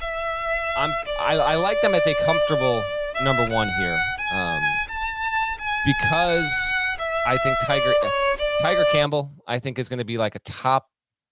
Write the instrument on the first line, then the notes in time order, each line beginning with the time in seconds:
violin
0.00 E5
1.06 D5
3.14 E5
3.49 F#5
4.17 G#5
4.88 A5
5.58 G#5
6.27 F#5
6.98 E5
7.67 D5
8.02 C#5
8.38 D5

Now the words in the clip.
I'm I, I like them as a comfortable number one here, um, because I think Tiger Tiger Campbell I think is going to be like a top